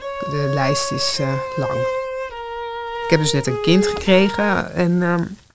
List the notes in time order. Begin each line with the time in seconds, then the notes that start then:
0.00 C#5
1.15 C5
2.30 A#4
3.45 G#4
4.05 A#4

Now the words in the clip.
De lijst is uh, lang. Ik heb dus net een kind gekregen en uh,